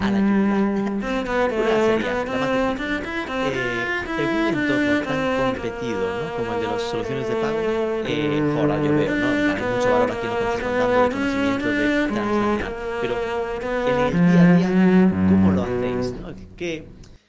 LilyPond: \new Staff \with { instrumentName = "cello" } { \time 4/4 \tempo 4 = 119 g2 c'8 b8 a4 | b8 c'4 d'8 e'8 c'8 f'4 | e'4 d'4 c'4 ais4~ | ais2 a2 |
d2 d'4 b4 | ais4 b4 cis'4 d'4 | gis4 ais2 b4 | f4 fis4 fis,4 b,4 | }